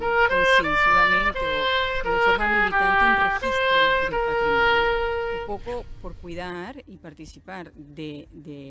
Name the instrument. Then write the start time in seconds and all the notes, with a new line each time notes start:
oboe
0.00 A#4
0.29 C5
0.63 D5
1.34 C5
2.04 A#4
2.39 G#4
2.71 G4
3.41 C5
4.12 A#4